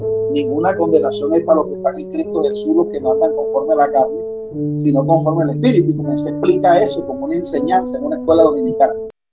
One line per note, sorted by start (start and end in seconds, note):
0.00 0.71 A3
0.71 1.47 G#3
1.47 2.23 F#3
2.23 2.99 G#3
3.01 4.52 A3
4.52 6.03 D3
6.03 6.79 D4
6.81 7.53 C#4
7.53 8.29 B3
8.34 9.10 A3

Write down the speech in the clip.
ninguna condenación hay para los que están en Cristo Jesús, los que no andan conforme a la carne, sino conforme al Espíritu. Y como se explica eso como una enseñanza en una escuela dominical.